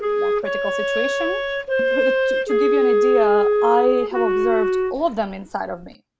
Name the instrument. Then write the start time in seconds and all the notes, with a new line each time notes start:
clarinet
0.00 G#4
0.41 C#5
1.67 C5
2.47 G#4
4.11 F#4